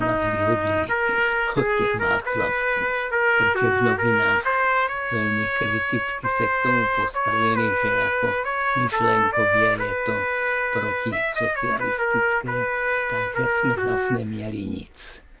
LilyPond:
\new Staff \with { instrumentName = "trumpet" } { \time 4/4 \tempo 4 = 135 dis'2 ais'4. gis'8~ | gis'8 ais'8 b'2 ais'4 | fis'4 ais'4 c''4 cis''4~ | cis''2 c''2 |
cis''4 b'2 cis''4 | a'4 d''4 b'2~ | b'4 e''8 dis''8 cis''8 b'8 ais'4 | b'2 ais'4 fis'4 | }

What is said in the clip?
nás vyhodili od těch Václavků, protože v novinách velmi kriticky se k tomu postavili, že jako myšlenkově je to proti socialistické, takže jsme zase neměli nic.